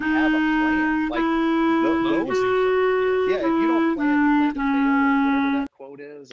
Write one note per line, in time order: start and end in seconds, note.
0.00 1.12 D#4
1.13 2.26 E4
2.26 3.40 F#4
3.40 3.96 E4
3.96 4.53 D4
4.54 5.67 C#4